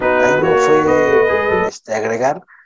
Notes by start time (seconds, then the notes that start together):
0.00 B3 D#4 F#4 B4
0.41 A#3 F#4 C#5
0.84 B3 B4 D#5
1.08 A3
1.28 G#3 G#4
1.49 F#3 A4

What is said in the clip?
ahí no fue este, agregar,